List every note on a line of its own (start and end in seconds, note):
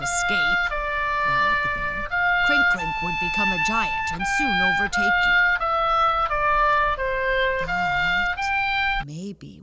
0.00 0.70 F5
0.70 2.09 D5
2.10 2.77 F5
2.77 4.17 A5
4.19 4.89 G5
4.92 5.59 F5
5.59 6.29 E5
6.29 6.97 D5
6.97 7.66 C5
7.67 8.36 F5
8.36 9.03 G5